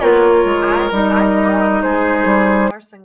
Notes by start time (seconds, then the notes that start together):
0.00 A#3 F4 A#4 C#5
0.44 G#3
0.91 G3 D#4 D#5
1.82 G#3 G#4 C5
2.25 G3